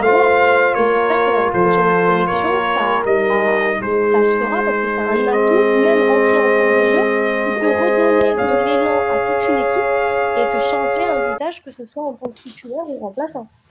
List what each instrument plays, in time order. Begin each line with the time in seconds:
0.00 tuba A3, trombone F4, horn C5, trumpet F5
0.74 tuba A#3, horn A#4, trumpet C#5
1.53 tuba F3, horn A4, trumpet C5
2.26 tuba A#3, horn A#4, trumpet C#5
3.04 tuba G3, trombone D#4, trumpet D#5
3.79 tuba G#3, horn G#4, trumpet C5
5.31 trombone C4, trumpet D#5
7.60 trombone G#4, horn C5
8.34 tuba C#4, horn C#5, trumpet F5